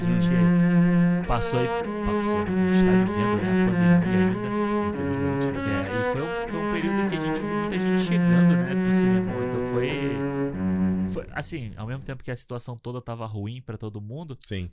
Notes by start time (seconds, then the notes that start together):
0.00 F3
1.24 A#3
1.84 G#3
2.47 F#3
3.06 G#3
3.41 F#3
3.71 F3
4.04 F#3
4.32 G#3
4.93 C#3
5.54 C#4
5.87 B3
6.17 A#3
6.49 G#3
6.82 G3
7.11 D#3
7.40 G#3
7.75 F#3
8.05 F3
8.65 F#3
9.27 B2
9.92 C#3
10.53 F#2